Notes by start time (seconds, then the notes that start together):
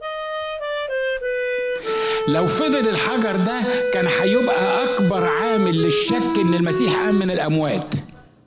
0.00 D#5
0.59 D5
0.88 C5
1.20 B4
1.83 A4
3.62 B4
5.13 A4
5.75 G#4
6.05 E4
6.63 F#4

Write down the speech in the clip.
لو فضل الحجر ده كان هيبقى أكبر عامل للشك إن المسيح قام من الأموات.